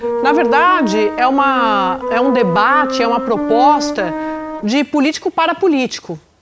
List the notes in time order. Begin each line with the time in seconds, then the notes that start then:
0.00 A#3
0.65 D#4
1.34 C4
1.99 B3
2.66 C4
3.33 D4
3.97 D#4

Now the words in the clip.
na verdade, é, uma, é um debate, é uma proposta de político para político,